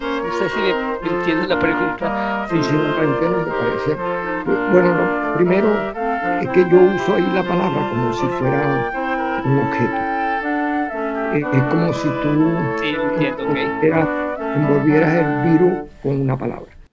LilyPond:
<<
  \new Staff \with { instrumentName = "flute" } { \time 4/4 \tempo 4 = 121 cis''4 c''2 ais'4 | dis''2 d''4 c''4~ | c''4 ais'4 d''4 e''4 | f''4 g''2 a''4~ |
a''4 g''2 a''4 | g''4 fis''4 e''4 d''4~ | d''4 cis''4 b'4 a'4 | d''4 e''4 fis''2 | }
  \new Staff \with { instrumentName = "oboe" } { \time 4/4 c''8 ais'4. a'4 f'4 | ais'4 c''4. ais'4. | a'4 f'2 ais'4 | a'4 c''2.~ |
c''8 d''16 e''16 d''4 c''8 ais'8 a'4~ | a'2~ a'8 g'8 fis'4 | b'4 a'4. gis'8 a'4 | fis'4 a'2. | }
  \new Staff \with { instrumentName = "clarinet" } { \time 4/4 cis'8 f'8 fis'8 c'8 f'8 dis'8 d'4 | ais4 f'2 g'4 | f'8 dis'8 d'2 g'4 | c'8 d'8 e'8 f'8 g'8 e'8 f'4~ |
f'2 e'2~ | e'4 d'4 cis'4 d'4 | e'2 d'4 cis'4 | d'4 cis'4 d'2 | }
  \new Staff \with { instrumentName = "bassoon" } { \time 4/4 ais4 dis4 f4 ais,4 | g4 a4 ais4 dis4 | f4 ais,4 ais8 a8 g4 | a8 f8 c'8 d'8 e'8 c'8 f8 g8 |
a8 f8 ais4 c'4 cis'4~ | cis'4 d'4 a4 b8 a8 | gis4 a4 e4 a,4 | b4 a8 g8 fis8 d4. | }
>>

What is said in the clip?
No sé si me entiendes la pregunta. Sí, Sí. si no lo entiendo, me parece. Bueno, lo primero es que yo uso ahí la palabra como si fuera un objeto. Es como si tú Sí, lo entiendo, envolvieras, envolvieras el virus con una palabra